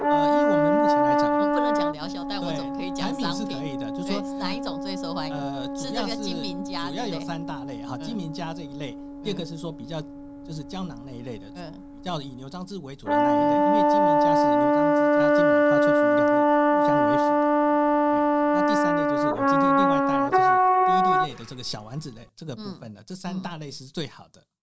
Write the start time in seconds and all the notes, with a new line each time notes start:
0.00 D4
1.94 C#4
13.06 D4
19.35 C#4
20.32 F#4